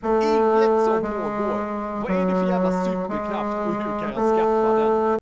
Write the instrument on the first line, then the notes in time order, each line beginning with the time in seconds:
bassoon
0.02 A3
1.02 G#3
2.07 F#3
3.08 G#3
4.15 A3